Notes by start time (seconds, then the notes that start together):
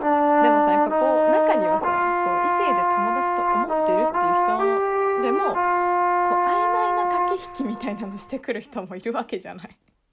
0.00 D4
0.89 D#4
1.83 F4
3.68 D#4
4.13 F4
4.59 G4
5.54 F4